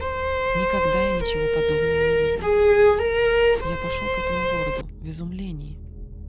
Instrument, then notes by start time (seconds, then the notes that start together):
viola
0.00 C5
1.20 A#4
2.42 G#4
2.99 A#4
3.60 C5